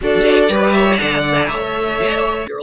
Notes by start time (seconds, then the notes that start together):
0.01 D4 F#4 A4 D5
0.48 G3 G4 B4
0.71 C#5 E5
0.97 D3 A4 D5 F#5
1.47 A3 C#5 E5